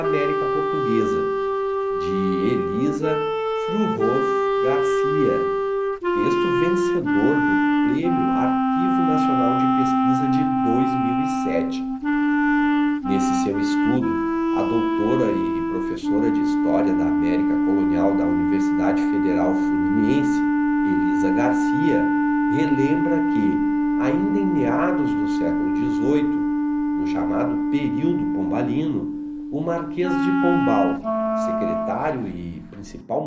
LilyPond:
\new Staff \with { instrumentName = "clarinet" } { \time 4/4 \tempo 4 = 60 g'2. a'4 | g'2 f'4 d'4 | c'1 | d'4 c'8 d'8 e'2 |
d'1~ | d'1~ | d'1~ | d'2 cis'4 a4 | }